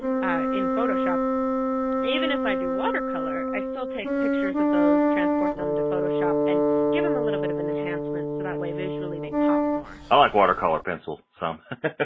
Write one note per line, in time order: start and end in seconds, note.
0.00 4.01 C4
4.03 4.53 C#4
4.53 5.55 D4
5.55 9.30 D3
9.30 9.82 D4